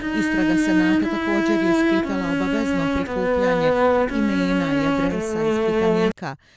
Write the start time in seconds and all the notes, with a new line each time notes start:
0.00 D#4
1.03 E4
2.04 C#4
3.06 B3
4.09 C#4
5.10 A3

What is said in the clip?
Istraga Senata također je ispitala obavezno prikupljanje imena i adresa ispitanika